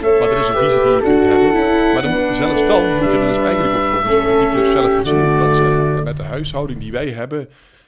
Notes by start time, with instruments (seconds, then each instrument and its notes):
0.00 tuba A3, viola A4, flute C#5, oboe E5
0.53 viola G4, flute B4
0.99 tuba D4, viola F#4, flute A4, oboe F#5
1.52 tuba C#4, viola E4
2.02 tuba B3, viola D4, flute B4
2.52 tuba A3
3.01 tuba G3, oboe E5
4.04 tuba A3, viola C#4, flute A4
4.54 flute G4
5.03 tuba D3, viola A3, flute F#4, oboe D5